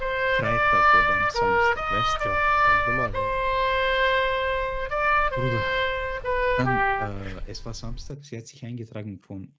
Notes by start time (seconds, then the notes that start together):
0.00 C5
0.43 D5
1.34 A#4
1.76 D#5
2.19 D5
3.13 C5
4.90 D5
5.31 C5
6.24 B4
6.64 G4